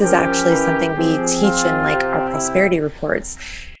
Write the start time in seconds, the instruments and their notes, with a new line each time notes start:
0.00 bassoon F3, clarinet C#4, oboe G4, flute A#4
0.47 bassoon E3
0.93 bassoon F3, clarinet C4, flute G#4
1.41 oboe F4
1.84 bassoon C3, flute G4
2.30 oboe E4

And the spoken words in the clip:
is actually something we teach in like our prosperity reports.